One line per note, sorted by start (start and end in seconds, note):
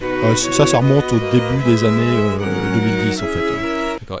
0.00 0.79 B2
0.00 0.40 D#4
0.00 0.78 F#4
0.00 0.40 B4
0.40 0.80 E4
0.40 0.81 C#5
0.78 1.18 B3
0.78 1.60 F#4
0.78 2.38 B4
0.78 1.59 D#5
1.18 1.58 A#3
1.59 2.41 G#3
1.59 2.41 G#4
1.59 2.39 E5
2.39 3.17 F#3
2.39 2.80 C#4
2.39 3.19 A#4
2.39 3.17 F#5
2.80 3.20 D#4
3.17 3.97 C#4
3.17 3.98 E4
3.17 3.60 G#4
3.17 3.97 E5
3.62 3.98 A#4